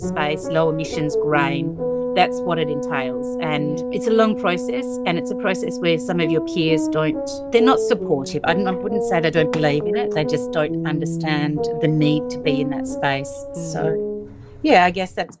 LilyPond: \new Staff \with { instrumentName = "tuba" } { \time 4/4 \tempo 4 = 135 fis4 cis'4 b8 a8 e4 | b1~ | b1~ | b2 e'4 dis'4 |
cis'4 a4 fis4 b4 | ais4 b4 gis4 b4 | e2 ais4 b4 | c'4 cis'2 gis4 | }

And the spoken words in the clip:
space, low emissions grain. That's what it entails. And yeah. it's a long process. And it's a process where some of your peers don't, they're not supportive. I, I, wouldn't say they don't believe in it, they just don't understand the need to be in that space. Mm. So, yeah, I guess that's